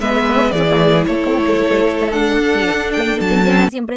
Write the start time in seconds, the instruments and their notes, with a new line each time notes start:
0.00 cello G#3, viola B3, violin B4 E5
0.51 cello E3, viola E4, violin G#4 D5
1.06 cello A3, violin A4 C#5
2.11 cello D4, viola D4, violin F#5
2.92 violin G5
3.19 cello F#3, violin A5
3.45 viola C#4